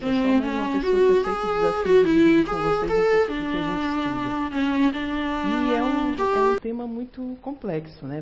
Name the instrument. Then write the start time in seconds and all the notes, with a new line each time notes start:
viola
0.01 C4
0.41 C#4
0.82 F#4
1.23 G#4
1.85 F#4
2.04 E4
2.46 G#4
2.88 A4
3.28 D4
4.51 C#4
4.92 D4
6.18 G4